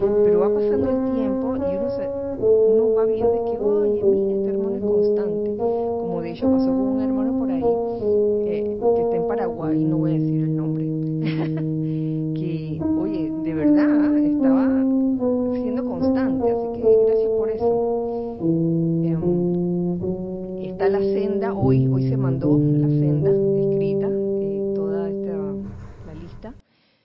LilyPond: \new Staff \with { instrumentName = "tuba" } { \time 4/4 \tempo 4 = 75 gis4 c'4 cis'4 a4 | ais8 gis8 g4 gis4 ais4 | c'4. ais8 gis4 ais4 | dis1 |
dis'4 d'4 c'4 b4 | c'8 ais8 a4 ais4 e4 | f4 fis4 g4 c4 | d4 g2. | }